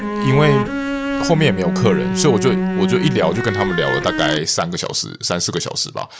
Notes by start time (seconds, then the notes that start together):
0.00 G#3
0.66 C#4
1.33 F#3
3.36 F#4
3.69 F4
4.04 D#4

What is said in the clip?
因为后面也没有客人，所以我就我就一聊就跟他们聊了大概三个小时、三四个小时吧。